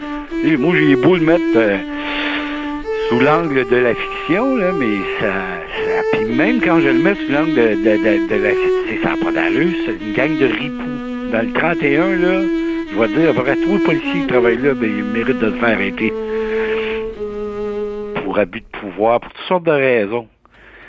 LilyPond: \new Staff \with { instrumentName = "viola" } { \time 4/4 \tempo 4 = 105 d'8 e'8 fis'4 e'4 d'4~ | d'4 a'4 g'2~ | g'2 a'4 dis'8 e'8~ | e'8 dis'4 e'4 fis'4 e'8~ |
e'4. dis'4 b4.~ | b8 e'2 dis'4 e'8~ | e'8 cis'8 fis8 b2~ b8 | a2 gis2 | }